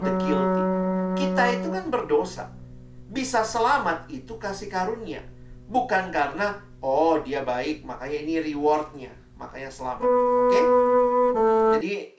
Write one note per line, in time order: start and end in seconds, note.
0.00 1.82 F#3
1.82 9.99 B2
9.99 11.33 B3
11.33 11.79 A3